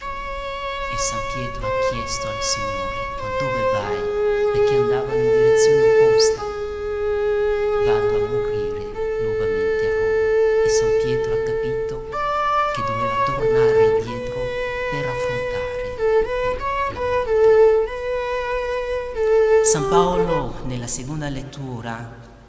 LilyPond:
\new Staff \with { instrumentName = "viola" } { \time 4/4 \tempo 4 = 94 cis''2~ cis''8 c''8 cis''4~ | cis''4 c''4 gis'2 | a'2 gis'2~ | gis'2 a'2~ |
a'2. d''4 | cis''4 a'4 b'2~ | b'4 a'8 b'8 cis''8 b'8 a'4 | b'2 a'4 g'8 a'16 b'16 | }